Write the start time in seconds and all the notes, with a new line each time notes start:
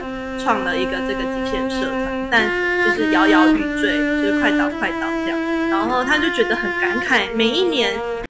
0.00 C4
2.37 F4
2.96 D#4
3.58 D4
4.71 E4
5.90 F4
7.05 A#3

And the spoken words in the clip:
创了一个这个机器人社团，但就是摇摇欲坠，就是快倒快倒这样。然后他就觉得很感慨，每一年